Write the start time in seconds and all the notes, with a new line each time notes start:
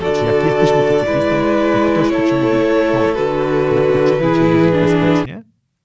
0.00 D3 F#4 A4 D5
1.06 G#3 E4 B4
2.09 A3 A4 C#5
3.14 D3 F#4 B4
4.18 E3 E4 G#4
4.72 D4